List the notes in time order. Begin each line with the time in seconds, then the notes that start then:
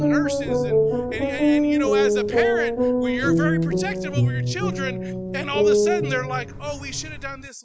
0.00 D4
0.22 C#4
0.48 B3
0.69 A3
0.90 B3
1.19 C#4
1.38 D4
1.84 G#3
2.32 A#3
2.76 B3
3.23 E3
3.70 F#3
4.15 B2
4.60 F#3
5.54 G#3
6.00 C#3